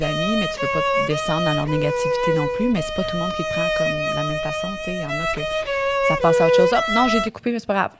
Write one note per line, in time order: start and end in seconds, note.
0.01 0.56 D#5
0.57 1.10 C#5
1.10 1.65 D#5
1.66 2.74 B4
2.74 5.08 D#5
5.08 5.35 E5
5.37 5.65 D#5
5.65 6.20 C#5
6.20 6.73 B4
6.73 7.28 E5